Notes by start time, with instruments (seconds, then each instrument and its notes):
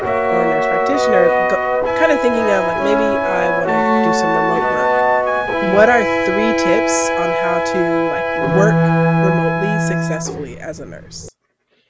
0.00 double bass A#3, trombone F#4, horn C#5, trumpet E5
0.92 double bass B3, horn B4, trumpet D#5
1.84 trombone E4, double bass E4, trumpet G#5
2.30 double bass D#4
2.76 double bass C#4, horn C#5
3.22 double bass B3
3.64 double bass A3, trombone F#4, trumpet A5
4.59 double bass B3, horn D#5
5.25 trumpet G#5
5.47 double bass E4, trombone E4, horn B4
8.45 double bass E3